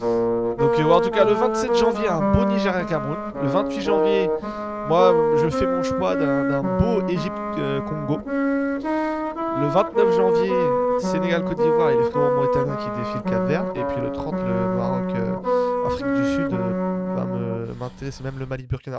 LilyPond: \new Staff \with { instrumentName = "bassoon" } { \time 4/4 \tempo 4 = 109 ais,4 ais4 a4 ais8 gis8 | g4 gis4 cis4 dis4 | gis4 ais4 c'4 cis'4 | fis4 gis2 cis'4 |
dis'4 e'4 ais4 b4 | fis4 ais4 b4 gis4 | fis4 cis4 fis2 | b4 cis'4 fis2 | }